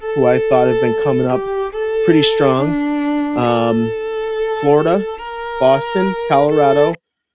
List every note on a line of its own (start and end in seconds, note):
0.00 1.30 A4
1.30 1.73 G4
1.73 2.57 A4
2.57 3.43 D4
3.46 5.18 A4
5.18 6.48 A#4
6.49 6.93 A4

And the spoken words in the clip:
who I thought have been coming up pretty strong, um, Florida, Boston, Colorado,